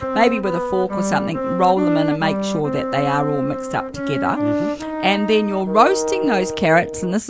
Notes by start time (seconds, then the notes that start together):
0.00 C4
0.42 B3
0.89 G3
1.32 C4
1.75 D4
2.19 G3
2.62 C4
3.93 C#4
4.34 D4
4.78 D#4
5.64 D#3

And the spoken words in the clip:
maybe with a fork or something, roll them in and make sure that they are all mixed up together. Mm-hmm. And then you're roasting those carrots, and this